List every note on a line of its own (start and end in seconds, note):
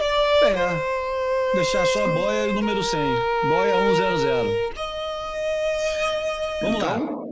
0.00 0.53 D5
0.55 2.61 C5
2.61 4.71 A#4
4.76 6.86 D#5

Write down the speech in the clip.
É. Deixar só boia e o número 100. Boia 100. Vamos então, lá.